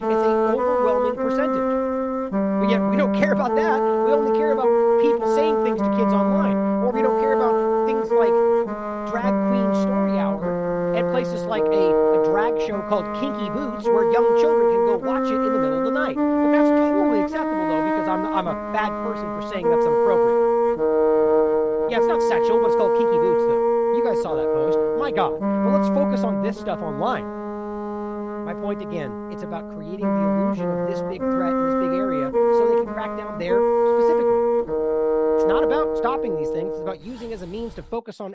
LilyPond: \new Staff \with { instrumentName = "bassoon" } { \time 4/4 \tempo 4 = 52 a8 b8 c'4 g4 a4 | ais8 a8 g4 a4 ais8 gis8 | g4 f4 dis4 gis4 | ais4 c'4 d'4 dis'4 |
gis4 ais4 dis4 ais4~ | ais4 dis4 g4 gis4~ | gis2 g8 f8 c'4 | ais8 gis8 ais4 dis2 | }